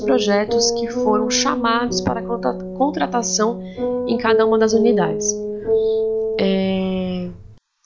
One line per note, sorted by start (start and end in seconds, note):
0.00 0.47 G#3
0.48 0.93 A#3
0.93 1.87 B3
1.88 3.76 F#3
3.77 4.24 B3
4.25 4.69 A3
4.69 5.63 G#3
5.64 6.58 A3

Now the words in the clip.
projetos que foram chamados para contratação em cada uma das unidades. É...